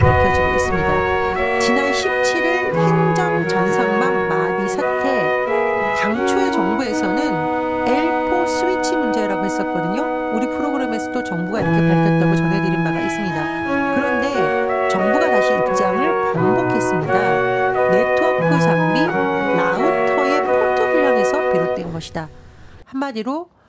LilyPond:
<<
  \new Staff \with { instrumentName = "trumpet" } { \time 4/4 \tempo 4 = 88 dis''4 cis''4 e''4 dis''4 | cis''2. dis''4 | e''4 fis''2.~ | fis''1~ |
fis''4 gis''2.~ | gis''4 fis''8 e''8 dis''4 cis''4 | b'4 fis''4 dis''4 gis''4 | fis''4 e''4 dis''2 | }
  \new Staff \with { instrumentName = "saxophone" } { \time 4/4 b'4 ais'4 cis''4 b'4~ | b'4 ais'2 b'4~ | b'4 ais'4 b'2~ | b'1~ |
b'1 | cis''2~ cis''8 b'4 ais'8 | fis'4 cis''4 b'2 | ais'8 b'8 cis''4 b'2 | }
  \new Staff \with { instrumentName = "saxophone" } { \time 4/4 fis'1 | gis'4 fis'2. | gis'4 fis'8 e'8 dis'2~ | dis'1~ |
dis'4 e'2.~ | e'4 fis'2. | dis'4 fis'2 e'8 dis'8 | cis'4 fis'2. | }
  \new Staff \with { instrumentName = "double bass" } { \time 4/4 b4 fis4 ais4 b4 | e4 fis2 b4 | ais8 gis8 cis'4 b2~ | b1~ |
b4 e2 e'8 dis'8 | cis'8 b8 ais4 b4 fis4 | b,4 ais4 b4 e4 | fis8 gis8 ais4 b2 | }
>>